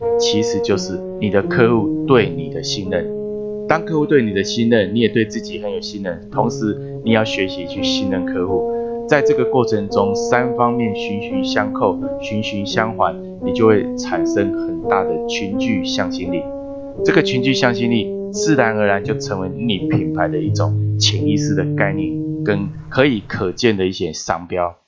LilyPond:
\new Staff \with { instrumentName = "tuba" } { \time 4/4 \tempo 4 = 85 ais4 fis4 f8 dis8 cis4 | gis1~ | gis4 cis4 cis'4 c'4 | ais4 a4 ais2 |
c'4 cis'4 fis4 b4 | e'4 ais4 c'4 cis'4 | g2 gis4 cis4 | dis4 gis,4 d4 dis4 | }